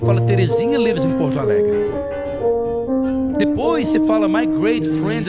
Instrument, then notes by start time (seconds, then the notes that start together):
tuba
0.00 A#2
0.48 A#3
0.96 C4
1.40 G#3
1.91 C#4
2.40 A#3
2.86 C4
3.33 D4
3.62 A#3
3.82 D#4
4.77 D#3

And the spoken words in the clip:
fala Terezinha lives in Porto Alegre. Depois você fala My great friend,